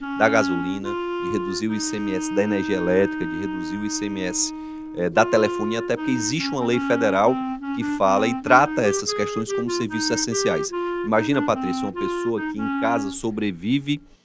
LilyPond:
\new Staff \with { instrumentName = "clarinet" } { \time 4/4 \tempo 4 = 146 cis'2 f'2 | dis'1~ | dis'1~ | dis'8 f'2 dis'4 cis'8 |
c'16 cis'4~ cis'16 c'4 cis'8 d'8 c'8~ | c'8 d'8 dis'8 g'8 gis'4 g'8 f'8 | dis'4 g'4 f'4 dis'8 d'8 | c'4 f'4 dis'8 cis'4. | }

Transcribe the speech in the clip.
da gasolina, de reduzir o ICMS da energia elétrica, de reduzir o ICMS é, eh, da telefonia, até porque existe uma lei federal que fala e trata essas questões como serviços essenciais. Imagina, Patrícia, uma pessoa que em casa sobrevive